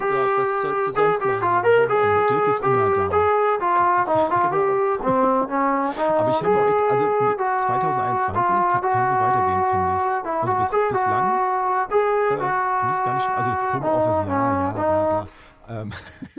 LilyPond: \new Staff \with { instrumentName = "trombone" } { \time 4/4 \tempo 4 = 126 g'2 gis'8 g'8 f'8 ais'8 | gis'4. g'4 gis'4 f'8~ | f'8 dis'8 f'8 g'4 c'4 cis'8~ | cis'8 dis'4 gis'2 fis'8~ |
fis'4. f'4 fis'4.~ | fis'4. e'8 fis'8 gis'8 fis'4~ | fis'4 gis'4 fis'2~ | fis'4 dis'4 cis'4 dis'4 | }